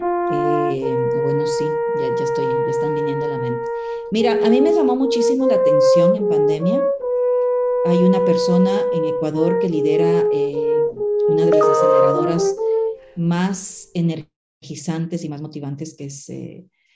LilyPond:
\new Staff \with { instrumentName = "horn" } { \time 4/4 \tempo 4 = 148 f'2 ais'2~ | ais'1~ | ais'2~ ais'16 gis'4.~ gis'16~ | gis'16 ais'4 c''2 gis'8.~ |
gis'16 cis''4 b'2~ b'8.~ | b'2. ais'4 | gis'2 ais'4 gis'4~ | gis'4 c''4 f'8 g'8 a'4 | }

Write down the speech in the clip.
Eh, bueno, sí, ya, ya estoy, ya están viniendo a la mente. Mira, a mí me llamó muchísimo la atención en pandemia. Hay una persona en Ecuador que lidera eh, una de las aceleradoras más energizantes y más motivantes que, es, eh,